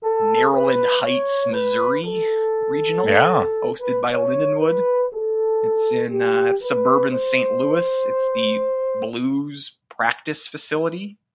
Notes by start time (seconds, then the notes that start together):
0.02 A4
0.52 B4
1.01 C#5
1.52 B4
2.03 A4
3.79 B4
4.09 C#5
4.59 B4
5.12 A4
6.09 G4
6.61 B4
7.10 C5